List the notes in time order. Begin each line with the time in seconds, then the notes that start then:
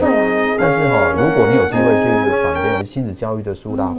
0.00 C4 D#4 G#4 D#5
0.58 C#4 F5
1.13 A#3 A#4 F#5
1.70 C4 D#4 G#4 G#5
2.27 C#4
2.55 A#4 G5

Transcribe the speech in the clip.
对啊，但是哈、如果你有机会去坊间有亲子教育的书啦，嗯。